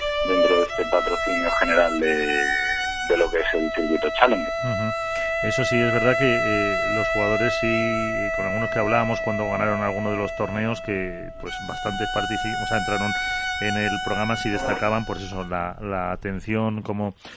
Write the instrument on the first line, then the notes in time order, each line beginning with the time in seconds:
violin
0.00 D5
0.68 E5
2.02 F#5
3.38 E5
11.45 F#5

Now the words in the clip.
dentro de este patrocinio general de, de lo que es el circuito Challenger. Eso sí, es verdad que eh, los jugadores sí, con algunos que hablábamos cuando ganaron algunos de los torneos, que pues bastantes o sea, entraron en el programa, sí destacaban, pues eso, la, la atención, cómo